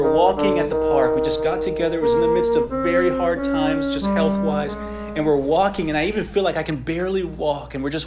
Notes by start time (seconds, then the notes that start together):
0.00 D#3
0.35 D3
0.68 D#3
2.00 A#3
2.69 C4
3.34 C#4
4.00 G3
4.65 G#3